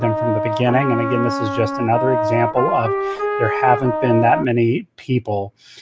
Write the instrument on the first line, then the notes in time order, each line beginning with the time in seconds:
trombone
0.00 D#4
0.69 C#4
1.91 D#4
2.56 F4
2.84 G4
3.18 G#4
3.83 D#4